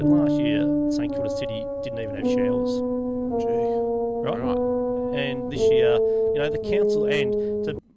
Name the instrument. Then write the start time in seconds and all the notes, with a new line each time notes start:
tuba
0.00 D4
1.07 C#4
2.21 B3
3.30 A#3
4.42 B3
5.56 A3
6.63 G#3